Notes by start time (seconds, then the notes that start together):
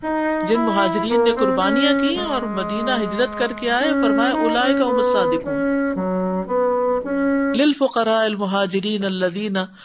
0.02 D#4
0.53 E4
1.09 A#3
1.36 C4
1.58 C#4
2.15 G#3
3.78 C#4
4.32 D#4
4.58 C#4
4.84 B3
5.44 C#4
5.95 F#3
6.46 B3
7.04 C#4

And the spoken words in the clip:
جن مہاجرین نے قربانیاں کی اور مدینہ ہجرت کر کے آئے، فرمایا الا کا امت صادقون للفقراء المهاجرين الذين